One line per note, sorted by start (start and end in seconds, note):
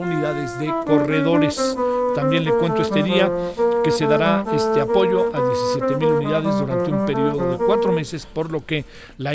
0.00 0.65 F4
0.65 0.85 E4
0.85 1.08 D4
1.08 1.30 C#4
1.30 1.53 D4
1.56 1.75 C4
1.75 2.19 B3
2.19 2.41 C4
2.45 2.66 A#3
2.66 2.89 A3
2.89 3.07 G3
3.07 3.52 F3
3.57 3.99 A#3
3.99 4.22 A3
4.22 4.44 G3
4.44 4.87 A3
4.87 5.31 A#3
5.34 5.78 B3
5.79 5.99 C4
5.99 6.22 A#3
6.23 6.43 G#3
6.43 6.65 G3
6.69 6.89 F3
6.89 7.11 G3
7.11 7.34 A3
7.37 7.57 F3
7.57 8.02 A#3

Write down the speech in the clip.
unidades de corredores. También le cuento este día que se dará este apoyo a 17 mil unidades durante un periodo de cuatro meses, por lo que la